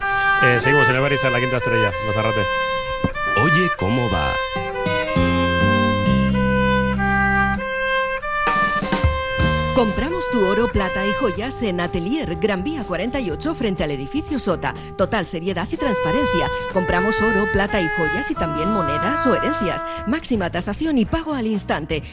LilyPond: \new Staff \with { instrumentName = "oboe" } { \time 4/4 \tempo 4 = 95 g'4 a'8 c''4 b'8 c''4~ | c''4 d''4 c''4. b'8 | c''2 b'4 g'4 | c''4 d''4 c''2 |
b'4 c''4 g'2~ | g'1~ | g'4 b'4. a'4. | gis'4 e'2. | }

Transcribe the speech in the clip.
Eh, seguimos en el Baris la quinta estrella. Masarrate. Oye, ¿cómo va? Compramos tu oro, plata y joyas en Atelier Gran Vía 48 frente al edificio Sota. Total seriedad y transparencia. Compramos oro, plata y joyas y también monedas o herencias. Máxima tasación y pago al instante.